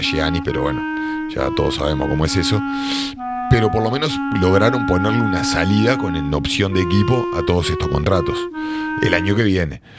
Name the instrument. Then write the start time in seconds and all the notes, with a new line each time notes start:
clarinet
0.00 C#4
0.46 D#4
1.34 E4
1.77 D#4
2.23 C#4
3.15 B3
4.04 C#4
6.68 F4
7.58 F#4
8.08 F4
8.50 D#4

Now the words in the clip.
Giannis, pero bueno, ya todos sabemos cómo es eso. Pero por lo menos lograron ponerle una salida con en opción de equipo a todos estos contratos el año que viene.